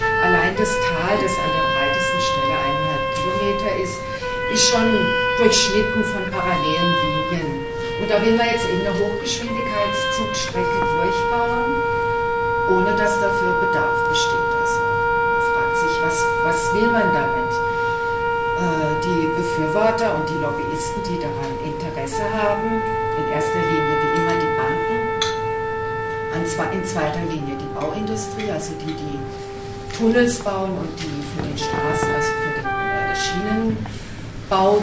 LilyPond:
\new Staff \with { instrumentName = "oboe" } { \time 4/4 \tempo 4 = 57 a'8 b'8 c''2. | b'2 c''4 ais'4~ | ais'4 c''4 ais'2~ | ais'1~ |
ais'1~ | ais'4 a'2.~ | a'2 g'2~ | g'2 a'4 g'4 | }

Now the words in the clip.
allein das Tal, das an der breitesten Stelle eineinhalb Kilometer ist, ist schon durchschnitten von parallelen Linien. Und da will man jetzt eben eine Hochgeschwindigkeitszugstrecke durchbauen, ohne dass dafür Bedarf besteht. Also man fragt sich, was, was will man damit? Äh, die Befürworter und die Lobbyisten, die daran Interesse haben, in erster Linie wie immer die Banken, in zweiter Linie die Bauindustrie, also die, die Tunnels bauen und die für den Straßen, also für den äh, Schienenbau